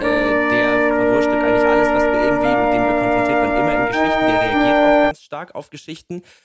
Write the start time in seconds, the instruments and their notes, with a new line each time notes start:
0.00 bassoon A#3, horn D4, flute A#4, trumpet D5
0.90 trumpet A#4
2.42 trumpet F5
3.90 horn D#4, bassoon D#4, trumpet G5
4.52 bassoon D4, horn D4